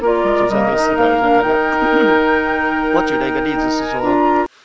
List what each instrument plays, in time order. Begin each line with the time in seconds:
0.00 bassoon A#3, clarinet F4, oboe A#4, flute D5
0.23 bassoon G#3
0.48 bassoon G3, clarinet A#3, flute D#5
0.70 bassoon D#3, clarinet D#4
0.96 bassoon A#3, flute F5
1.21 clarinet D4
1.40 bassoon D#3, clarinet D#4, flute G5
3.55 bassoon D#4
3.77 flute G#5
3.99 bassoon D4, clarinet F4, flute A#5